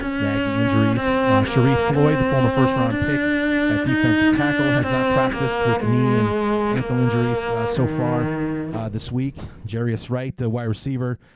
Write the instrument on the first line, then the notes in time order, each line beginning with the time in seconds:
cello
0.00 C#4
0.96 C4
1.46 A#3
1.94 C4
2.90 D4
3.87 D#4
4.35 D4
4.83 C4
5.32 A#3
5.80 G#3
6.78 A#3
7.76 D#3